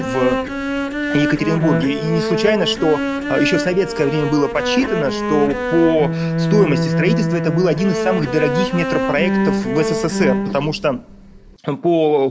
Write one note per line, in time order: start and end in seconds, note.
0.00 0.46 C4
0.47 0.91 C#4
0.91 1.37 D4
1.38 1.61 G#3
1.61 1.83 E3
1.85 2.76 A3
2.77 3.22 C#4
3.22 3.67 D4
3.67 4.56 A#3
4.56 4.79 B3
4.85 5.05 A3
5.05 5.51 G#3
5.51 5.97 B3
5.99 7.77 E3
7.77 8.23 A3
8.25 8.70 B3
8.70 9.16 C4
9.17 9.62 G3
9.63 10.09 A3
10.10 10.56 G3